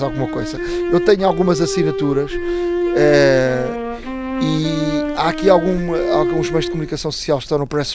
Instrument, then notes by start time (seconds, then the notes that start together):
viola
0.00 D#4
0.56 F4
1.19 G4
2.30 F4
3.44 A#3
4.04 C4
4.62 D4
5.19 D#4
5.76 F4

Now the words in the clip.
alguma coisa. Eu tenho algumas assinaturas. Uh, e há aqui algum, alguns meios de comunicação social que estão no Press